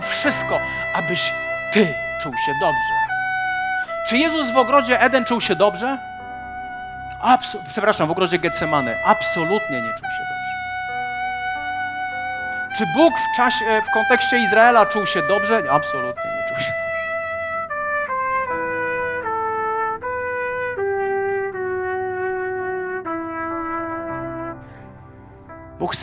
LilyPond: \new Staff \with { instrumentName = "trumpet" } { \time 4/4 \tempo 4 = 78 e''2. a''4 | fis''4 e''2 fis''4~ | fis''2. e''4~ | e''4 fis''2.~ |
fis''8 g''8 a''4 g''4 d''4~ | d''4 e''2 d''8 c''8 | b'4 a'4 b'4 g'4 | fis'2 e'2 | }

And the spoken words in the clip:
wszystko, abyś Ty czuł się dobrze. Czy Jezus w ogrodzie Eden czuł się dobrze? Absu przepraszam, w ogrodzie Getsemane. Absolutnie nie czuł się dobrze. Czy Bóg w, czasie, w kontekście Izraela czuł się dobrze? Absolutnie nie czuł się dobrze. Bóg,